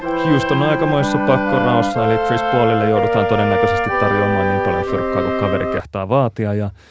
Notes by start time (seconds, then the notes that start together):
0.00 E3 E4 C5 G5
0.50 F3
0.97 G3 D4 B4
1.45 F5
1.93 A3 A4 C5
2.91 A#3 A#4 D5
3.86 B3 G4 G5
4.85 C4 C5 D#5